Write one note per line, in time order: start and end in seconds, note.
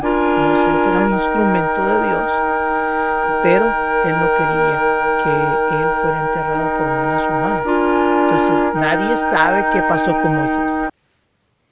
0.00 1.09 D4
0.00 1.09 F4
0.00 10.90 A#4
0.00 1.09 G#5
1.09 3.27 D#4
1.09 7.64 D#4
1.09 7.65 G5
3.27 6.53 D#3
6.53 7.62 D#4
7.64 8.73 D4
7.64 8.72 F4
7.64 8.73 G#5
8.72 10.90 D#4
8.72 10.90 G5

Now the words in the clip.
Moisés era un instrumento de Dios, pero él no quería que él fuera enterrado por manos humanas. Entonces, nadie sabe qué pasó con Moisés.